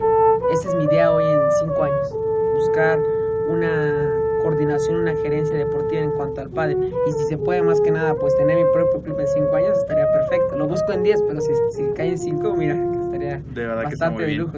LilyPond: \new Staff \with { instrumentName = "horn" } { \time 4/4 \tempo 4 = 143 a'4 b'8 cis''8 d''2 | cis''4 a'2.~ | a'1~ | a'2.~ a'8 fis'8~ |
fis'8 b'8 a'8 gis'4. ais'8 c''8~ | c''4. cis''2 dis''8~ | dis''8 c''8 cis''8 dis''8 gis'4 ais'4 | gis'8 fis'8 f'2. | }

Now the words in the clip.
Esa es mi idea hoy en cinco años, buscar una coordinación, una gerencia deportiva en cuanto al pádel. Y si se puede más que nada, pues tener mi propio club en cinco años estaría perfecto. Lo busco en 10, pero si, si cae en cinco, mira, que estaría De verdad que está bastante muy de lujo.